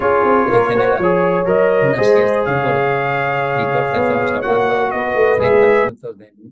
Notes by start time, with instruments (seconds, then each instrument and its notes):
0.00 tuba C#4, trombone F4, horn G#4, trumpet C#5
0.24 tuba C4
0.49 tuba A#3, horn A#4
0.75 trombone F#4, horn C5
0.98 tuba F3, trombone G#4, horn C#5
1.45 tuba F#3, trombone A#4, trumpet D#5
1.97 tuba G#3, trombone G#4, horn C5
2.45 tuba C#3, horn C#5, trumpet F5
3.94 tuba B3
4.41 tuba A#3, trombone F#4, trumpet F#5
4.91 tuba B3, horn B4, trumpet D#5
5.14 tuba A3
5.38 tuba G#3, trombone G#4, trumpet E5